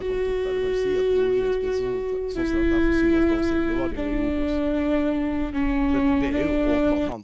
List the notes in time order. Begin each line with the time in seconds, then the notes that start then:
0.00 F#4
2.35 E4
3.96 D4
5.53 C#4
6.32 D4